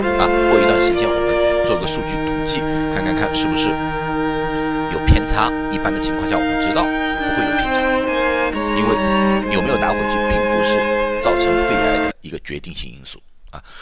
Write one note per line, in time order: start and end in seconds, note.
0.00 0.93 A3
0.00 1.81 F4
0.00 0.90 C5
0.00 0.92 F5
0.93 1.82 A#3
0.93 7.62 A#4
0.93 1.83 D5
1.82 5.84 D#3
1.82 11.22 D#4
1.82 6.30 G5
5.84 7.18 D#4
6.30 6.75 F5
6.76 8.07 G5
7.18 7.62 D4
7.62 8.07 C4
7.62 8.52 C5
8.07 8.52 A#3
8.07 8.51 G#5
8.53 8.97 G#3
8.53 9.42 C#5
8.53 9.43 A#5
8.97 9.42 G3
9.42 11.20 G#3
9.42 12.10 C5
9.42 11.22 G#5
11.20 12.09 A3
11.20 11.68 F4
11.20 12.11 F5
11.70 12.11 D#4